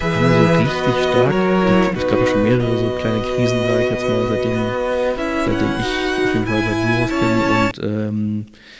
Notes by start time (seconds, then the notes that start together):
0.00 E3 G#4 B4 E5
0.64 B3 F#4 D#5
1.27 F#3 A#4 C#5
1.61 E4
1.93 B2 D#4 F#4 B4
2.59 F#4 B4 D#5
4.54 B3
5.16 C#4 E4 E5
5.51 F#5
5.79 D#4 F#4
6.44 E4 G#5
7.09 C#4 C#5 A5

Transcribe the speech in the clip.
haben so richtig stark, die, es gab ja schon mehrere so kleine Krisen, sage ich jetzt mal, seitdem, seitdem ich auf jeden Fall bei Bluehouse bin und ähm,